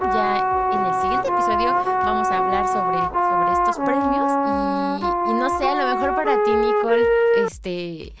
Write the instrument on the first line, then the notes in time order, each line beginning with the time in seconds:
trombone
0.00 F#4
1.26 F4
1.85 F#4
3.13 F4
3.76 C#4
5.01 F4
5.61 F#4
6.24 G#4
6.88 A#4